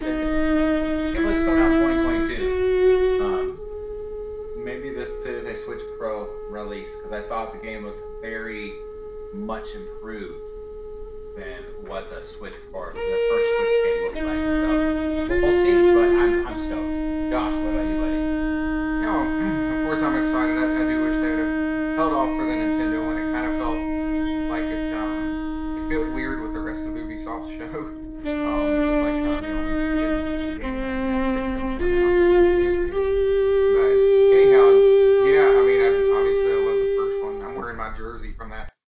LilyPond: \new Staff \with { instrumentName = "viola" } { \time 4/4 \tempo 4 = 51 dis'4 e'4 fis'4 gis'4~ | gis'1~ | gis'2. ais'4 | dis'4 f'4 dis'2~ |
dis'1~ | dis'1 | d'4 dis'4 c'4 f'4 | g'1 | }